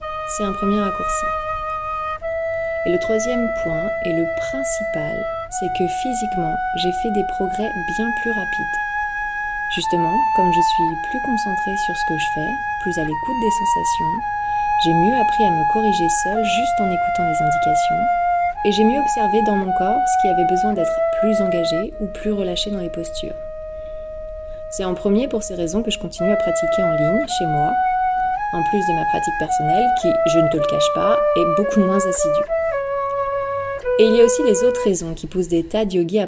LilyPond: \new Staff \with { instrumentName = "flute" } { \time 4/4 \tempo 4 = 55 dis''2 e''2~ | e''4 fis''2 gis''4~ | gis''4 a''4 gis''2 | ais''4 gis''2 f''4~ |
f''4 gis''4 fis''4 e''4 | dis''1 | e''4 fis''4 gis''4 fis''8 e''8 | d''4 cis''8 d''16 e''16 cis''4 b'4 | }